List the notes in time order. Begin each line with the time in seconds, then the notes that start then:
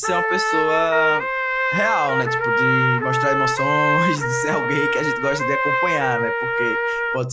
0.02 A4
0.91 A#4
1.19 C5
2.08 A#4
2.25 A4
2.40 A#4
3.00 A4
3.56 C5
4.20 A#4
5.39 C5
6.00 A#4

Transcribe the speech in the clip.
ser uma pessoa real, né? Tipo, de mostrar emoções, de ser alguém que a gente gosta de acompanhar, né? Porque pode